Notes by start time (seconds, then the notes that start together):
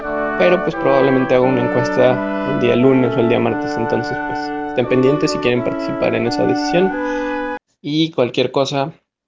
0.00 D3 A3 F#4 D5
0.69 E3 E4 G4 C#5
1.39 F#3 D4 A4 D5
2.06 G3 B4 E5
2.77 A3 C#4 A4
3.45 D3 D4 F#5
4.82 D4 F#4 D5
5.52 C#4 E4 E5
6.22 D4 F#5
6.89 B3 B4 G#5